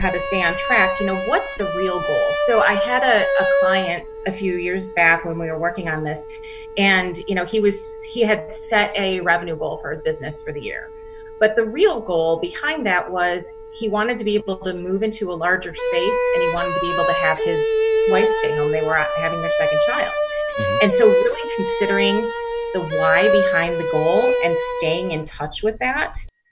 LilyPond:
\new Staff \with { instrumentName = "violin" } { \time 4/4 \tempo 4 = 76 cis''2 d''2 | cis''4 a'2.~ | a'1~ | a'1~ |
a'1 | b'4 cis''4 a'2 | d''2 cis''8 b'8 ais'4~ | ais'4 cis''4 b'2 | }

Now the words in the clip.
how to stay on track, you know, what's the real goal? So I had a, a client a few years back when we were working on this and, you know, he was, he had set a revenue goal for his business for the year. But the real goal behind that was he wanted to be able to move into a larger space and he wanted to be able to have his wife stay home. They were having their second child. Mm-hmm. And so really considering the why behind the goal and staying in touch with that.